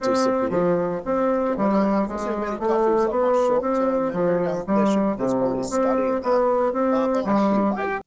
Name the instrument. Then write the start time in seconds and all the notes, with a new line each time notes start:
bassoon
0.00 C4
0.49 F3
1.05 C4
1.56 G3
2.08 G#3
2.59 A3
3.10 B3
3.61 C4
4.12 F3
4.66 G3
5.17 C3
5.70 C4
6.23 B3
6.72 C4
7.24 G3
7.75 G4